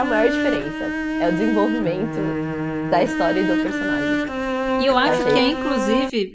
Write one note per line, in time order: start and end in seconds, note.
0.00 0.61 D4
0.62 1.84 D#4
1.84 3.06 D#3
3.06 3.67 D#4
3.69 4.27 D4
4.27 4.89 C4
4.91 5.52 B3
5.52 6.10 C4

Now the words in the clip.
a maior diferença. É o desenvolvimento da história e do personagem. E eu acho Achei. que é, inclusive,